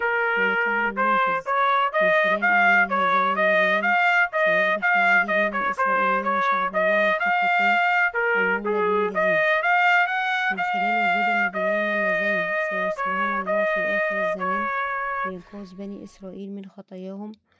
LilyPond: \new Staff \with { instrumentName = "trumpet" } { \time 4/4 \tempo 4 = 125 ais'2 c''4 cis''4 | dis''4 f''4 cis''4 dis''4 | f''4 dis''4 f''4 dis''8 cis''8 | c''4 cis''4 dis''4 f''4~ |
f''4 ais'4 gis'4 dis''4 | f''4 fis''4 f''2 | dis''2. cis''4 | dis''2 cis''2 | }